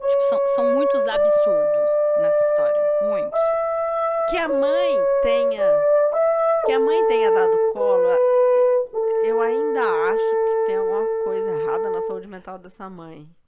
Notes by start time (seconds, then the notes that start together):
0.00 C#5
1.12 D5
3.32 E5
4.45 C#5
5.57 D5
6.12 E5
6.64 A4
7.76 B4
8.93 A4